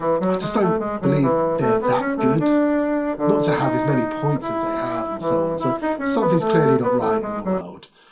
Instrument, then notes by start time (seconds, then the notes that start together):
bassoon
0.00 E3
0.20 F#3
0.40 G#3
0.62 A3
0.79 G#3
1.01 F#3
1.21 E3
1.60 A3
1.80 B3
1.99 C#4
2.17 A3
2.39 D4
3.17 D3
3.60 D#4
4.41 E4
5.19 E3
5.59 E4
5.81 D#4
5.98 C#4
6.20 B3
6.39 A3
6.82 B3
6.99 A3
7.22 G#3
7.45 F#3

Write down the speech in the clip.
I just don't believe they're that good. Not to have as many points as they have, and so on. So something's clearly not right in the world.